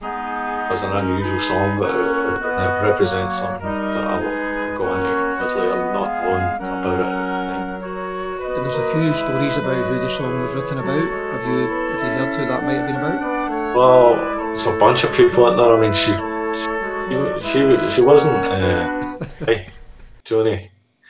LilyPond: <<
  \new Staff \with { instrumentName = "flute" } { \time 4/4 \tempo 4 = 100 gis'4. ais'8 b'4 cis''4 | dis''4 cis''4 dis''4 b'4 | cis''4 dis''4 f''4 fis''4~ | fis''4 cis''4 dis''4 e''4 |
dis''4 cis''2. | e''4 fis''2 e''8 d''8 | cis''4. d''8 e''4 cis''4~ | cis''8 d''8 e''4 fis''4 b'4 | }
  \new Staff \with { instrumentName = "oboe" } { \time 4/4 dis'2 gis'4 fis'4~ | fis'2 ais'4 gis'4 | fis'2 gis'4 ais'4~ | ais'2 b'2~ |
b'2 a'2~ | a'2 d''8 cis''8 b'4 | a'2 b'4 a'4~ | a'4 b'4 cis''4 fis'4 | }
  \new Staff \with { instrumentName = "clarinet" } { \time 4/4 b4. cis'8 dis'4 cis'4 | b4 ais4 dis'2 | cis'4 b2 cis'4~ | cis'4 fis'2 e'4 |
fis'4 gis'4 fis'4 e'4~ | e'4 d'2 e'4~ | e'4 fis'4 e'2 | fis'4 e'4 cis'4 d'4 | }
  \new Staff \with { instrumentName = "bassoon" } { \time 4/4 gis2. ais4 | b4 fis4 g4 gis4 | ais4 b4 gis4 fis4~ | fis2 b8 ais8 gis4 |
fis4 e4 fis8 gis8 a8 b8 | cis'4 d'8 cis'8 b8 a8 gis4 | a4 gis8 fis8 gis4 a4 | gis8 fis8 gis4 ais4 b4 | }
>>